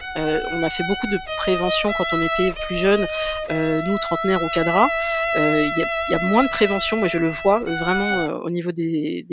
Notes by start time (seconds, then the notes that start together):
0.00 F#5
1.26 D#5
1.88 E5
2.55 D#5
3.48 E5
7.66 F#5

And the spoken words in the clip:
euh, on a fait beaucoup de prévention quand on était plus jeune, euh, nous trentenaires ou cadras. Euh, il y, a moins de prévention, moi je le vois vraiment au niveau des,